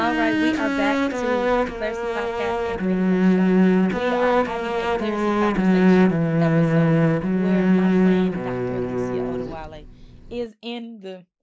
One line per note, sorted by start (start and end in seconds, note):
0.00 0.56 D#4
0.56 1.11 C#4
1.11 1.66 B3
1.67 2.78 A#3
2.78 3.89 F#3
3.92 4.45 B3
4.45 4.99 A#3
4.99 5.55 G#3
5.57 6.10 F#3
6.10 7.21 E3
7.22 8.33 F#3
8.35 9.46 B2